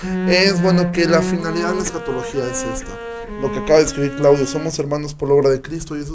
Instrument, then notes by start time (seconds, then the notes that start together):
cello
0.02 F#3
0.46 F3
0.94 F#3
1.39 G#3
1.88 A#3
2.33 C4
2.82 A#3
3.27 G#3
3.76 C#4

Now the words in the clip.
es bueno que la finalidad de la escatología es esta lo que acaba de escribir Claudio, somos hermanos por la obra de Cristo y eso